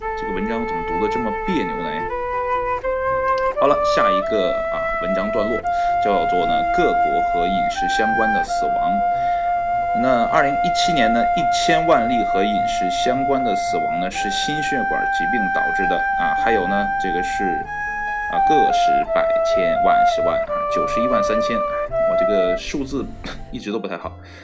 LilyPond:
\new Staff \with { instrumentName = "flute" } { \time 4/4 \tempo 4 = 85 a'2. b'4 | c''4 d''4 e''2 | f''2. g''4 | f''1~ |
f''1 | g''1~ | g''4 gis''4 g''8 f''8 e''4 | f''8 e''8 d''2 e''4 | }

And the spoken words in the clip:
这个文章怎么读的这么别扭呢？好了，下一个啊文章段落叫做呢各国和饮食相关的死亡。那二零一七年呢，一千万例和饮食相关的死亡呢是心血管疾病导致的啊，还有呢这个是啊个十百千万十万啊九十一万三千，哎，我这个数字一直都不太好，